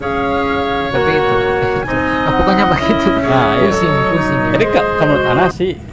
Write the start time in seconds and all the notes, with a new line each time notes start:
0.00 C#4 G#4 C#5 F5
0.91 A#3 F#4 F#5
1.82 C4 D#4 D#5 G#5
2.30 F#5
2.75 C#4 E4 E5
3.22 G#4 C#5
3.68 F#3 A4 D#5
4.14 D#4
4.60 G#3 G#4 C5
5.09 F#4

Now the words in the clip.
tapi itu eh, itu ah, pokoknya begitu Nah, iya. pusing pusing ya kalau menurut Ana sih,